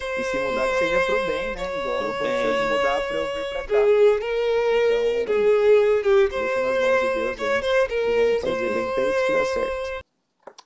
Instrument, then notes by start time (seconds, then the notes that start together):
violin
0.00 C5
1.57 C#5
3.69 G#4
4.21 A#4
5.26 G#4
6.03 G4
6.30 C5
7.38 C#5
7.62 C5
7.89 A#4
8.45 C5